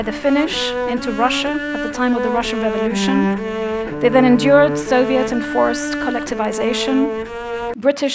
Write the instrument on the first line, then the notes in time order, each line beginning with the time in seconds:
cello
0.03 D4
0.24 C#4
0.52 B3
0.97 C#4
1.47 D4
1.93 B3
2.42 A3
2.91 G3
3.37 A3
3.90 D3
4.85 A3
5.30 D4
6.29 A3
7.26 A#3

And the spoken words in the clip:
the Finnish into Russia at the time of the Russian Revolution. They then endured Soviet enforced collectivization, British